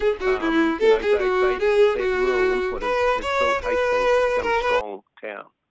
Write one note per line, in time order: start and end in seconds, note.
0.00 0.17 G#4
0.20 0.40 F#4
0.41 0.79 E4
0.79 0.99 A4
1.02 1.19 G#4
1.19 1.59 F#4
1.59 1.99 G#4
1.99 2.79 F#4
2.81 3.21 B4
3.21 3.61 C#5
3.62 4.41 B4
4.41 4.61 A#4
4.61 4.81 B4